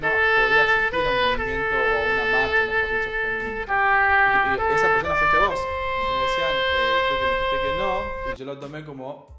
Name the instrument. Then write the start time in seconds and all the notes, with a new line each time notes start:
oboe
0.02 A4
0.92 B4
1.37 A4
3.67 G4
4.58 A4
5.04 D5
5.49 C5